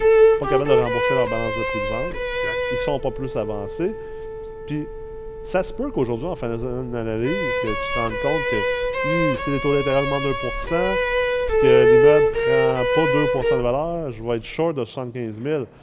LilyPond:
\new Staff \with { instrumentName = "viola" } { \time 4/4 \tempo 4 = 141 a'4 g'8 a'8 b'4 c''4~ | c''4 b'2 a'4~ | a'1~ | a'1~ |
a'4 b'4 cis''4 b'4~ | b'4 c''4 cis''2~ | cis''4 b'2 a'4~ | a'4 ais'4 b'4. ais'8 | }